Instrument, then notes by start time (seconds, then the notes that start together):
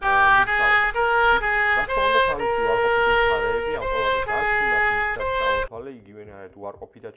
oboe
0.01 G4
0.46 G#4
0.94 A#4
1.40 G#4
1.88 C5
2.38 A#4
3.80 C5
4.26 G#4
5.18 C5